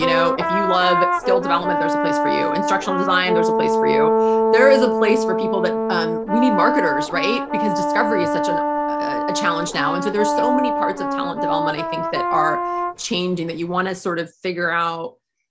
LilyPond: \new Staff \with { instrumentName = "trombone" } { \time 4/4 \tempo 4 = 148 c'4 e'4 f'4 b8 cis'8 | d'2. cis'4 | a1~ | a2.~ a8 d'8~ |
d'4. cis'4 d'4.~ | d'1 | cis'4 d'2 cis'4 | d'4 e'4 f'2 | }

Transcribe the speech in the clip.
You know, if you love skill development, there's a place for you. Instructional design, there's a place for you. There is a place for people that um, we need marketers, right? Because discovery is such an, a, a challenge now. And so there's so many parts of talent development, I think, that are changing that you want to sort of figure out